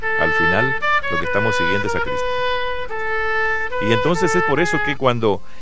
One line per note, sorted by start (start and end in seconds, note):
0.02 0.81 A4
0.81 1.01 D5
1.02 1.23 C#5
1.23 1.85 B4
1.85 2.05 A#4
2.05 2.88 B4
2.89 3.70 A4
3.70 4.12 B4
4.13 4.54 A4
4.54 4.96 G#4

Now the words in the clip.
al final lo que estamos siguiendo es a Cristo. Y entonces es por eso que cuando